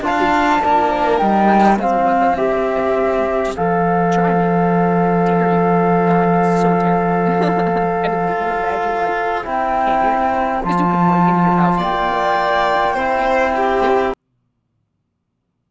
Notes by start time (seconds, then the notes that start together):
0.00 D4 F4 A5
0.06 F5
0.60 A#3 D4 A#4
1.18 G3 D#4 G5
1.79 C4 C5 F5
2.35 G4 E5
3.55 F3 A4 F5
8.27 F4
9.43 C4 E4 G5
10.62 F3 F4 A5
11.77 A#3 D5 G5
12.93 C4 E4 C5
13.55 G4